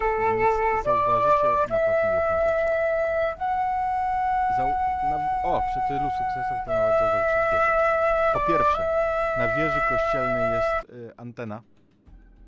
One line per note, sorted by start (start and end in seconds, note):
0.00 0.83 A4
0.84 1.67 D5
1.69 3.34 E5
3.34 6.67 F#5
6.67 8.33 E5
8.33 8.73 D5
8.73 10.82 E5